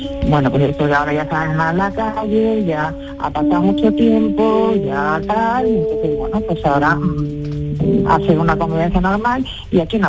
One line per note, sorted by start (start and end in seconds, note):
0.00 3.33 C#4
3.38 4.48 D4
4.48 5.57 G3
5.57 6.68 A3
6.68 7.79 D3
7.82 8.93 G3